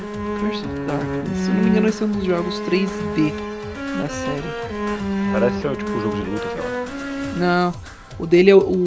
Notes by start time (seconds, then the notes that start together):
0.00 G#3
0.62 C#3
1.24 F#3
1.89 G#3
3.75 C#4
4.07 C4
4.38 A#3
4.69 G#3
4.98 G3
5.64 G#3
6.26 A#3
6.59 B3
6.88 C#4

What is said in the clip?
Curse of Darkness. Se eu não me engano, esse é um dos jogos 3D da série. Parece ser tipo um jogo de luta, sei lá. Não, o dele é o,